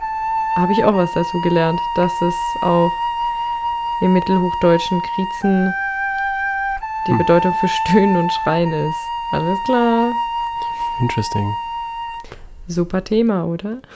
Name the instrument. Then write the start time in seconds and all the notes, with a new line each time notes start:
flute
0.00 A5
0.91 A#5
5.42 G5
6.80 A5
8.62 A#5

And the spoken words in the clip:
habe ich auch was dazu gelernt, dass es auch im Mittelhochdeutschen Kriezen die Hm. Bedeutung für Stöhnen und Schreien ist. Alles klar. Interesting. Super Thema, oder?